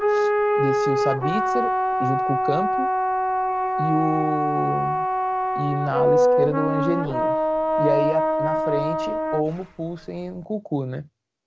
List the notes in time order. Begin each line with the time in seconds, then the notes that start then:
0.00 G#4
1.20 F#4
5.91 B3
6.50 C#4
7.09 D#4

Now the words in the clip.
Descia o Sabitzer junto com o Campo e o. E na ala esquerda o Angelinho. E aí a, na frente, Olmo, Pulsen e um Cucu, né?